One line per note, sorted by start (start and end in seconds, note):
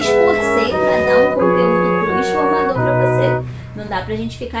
0.00 0.68 G#3
0.00 0.36 B3
0.00 0.35 G#4
0.00 0.68 E5
0.38 0.71 C#4
0.38 0.68 A#4
0.68 1.38 F#3
0.68 1.01 D#4
0.68 2.05 B4
0.68 1.38 D#5
1.01 1.36 B3
1.38 2.06 F3
1.38 2.06 G#4
1.38 2.74 C#5
2.07 2.75 F#3
2.07 2.75 F#4
2.07 2.75 A#4
2.74 3.43 B2
2.74 3.43 D#4
2.74 3.44 F#4
2.74 3.42 B4